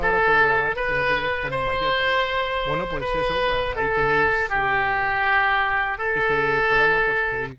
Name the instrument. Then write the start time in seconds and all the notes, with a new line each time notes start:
oboe
0.02 A4
0.76 B4
1.50 C5
3.00 B4
3.75 A4
4.49 G4
5.98 A4